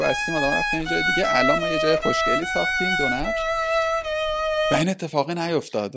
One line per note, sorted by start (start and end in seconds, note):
0.00 0.80 G#5
0.85 1.23 F#5
1.23 1.59 E5
1.59 1.99 D#5
2.01 2.41 E5
2.41 3.21 F#5
3.24 4.03 E5
4.03 4.82 D#5